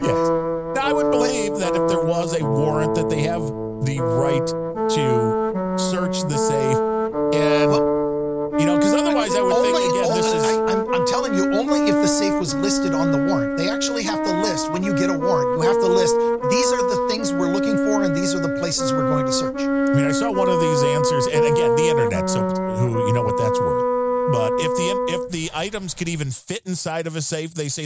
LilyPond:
\new Staff \with { instrumentName = "bassoon" } { \time 4/4 \tempo 4 = 76 e4 d4 e4 a,4~ | a,4 e4 a4 fis4 | a4 d4.~ d16 d'4 b16~ | b8. a4 b8 cis'8 d'4 cis'16~ |
cis'4.~ cis'16 dis'4 cis'8 b8 ais16~ | ais8. b4 cis'2 c'16~ | c'8. cis'4 b4~ b16 ais4 | fis4 b2. | }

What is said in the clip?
Yes. Now I would believe but, that if there was a warrant that they have the right to search the safe and well, You know, because otherwise I would think again, this is. I, I'm, I'm telling you, only if the safe was listed on the warrant. They actually have to list when you get a warrant, you have to list these are the things we're looking for and these are the places we're going to search. I mean, I saw one of these answers, and again, the internet. So, who you know what that's worth? But if the if the items could even fit inside of a safe, they say